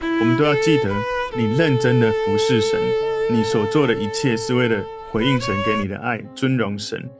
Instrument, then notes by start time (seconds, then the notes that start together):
violin
0.01 E4
0.43 A4
0.89 B4
1.31 A4
5.18 B4
5.40 C#5